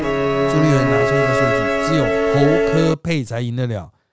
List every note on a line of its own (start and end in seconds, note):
0.00 1.00 C#3
0.00 1.97 G#4
0.00 2.94 C#5
0.00 2.94 E5
1.02 2.94 C#4
1.98 2.94 A4